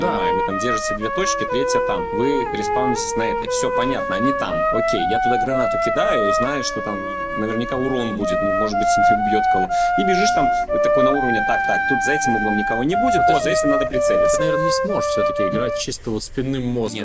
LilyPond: \new Staff \with { instrumentName = "flute" } { \time 4/4 \tempo 4 = 121 ais'4 dis''4 cis''4 b'4 | ais'4 gis'4 ais'4 b'4 | cis''4 dis''8 e''8 fis''4 e''4 | dis''4 cis''2.~ |
cis''8 dis''4 f''4 fis''4 f''8~ | f''4. d''4 g''4.~ | g''2 f''4 dis''4 | d''4 c''4 d''2 | }